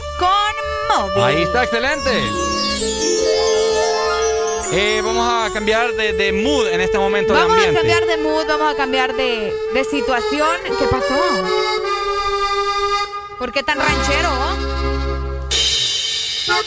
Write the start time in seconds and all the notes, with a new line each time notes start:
0.00 D5
1.87 C#5
2.79 A4
4.65 F#4
5.58 A4
10.64 G4
11.13 F#4